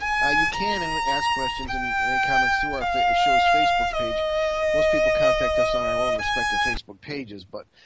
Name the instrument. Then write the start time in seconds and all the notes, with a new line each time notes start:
violin
0.00 G#5
0.52 A#5
1.67 G5
2.80 F5
3.93 D#5
6.19 G#5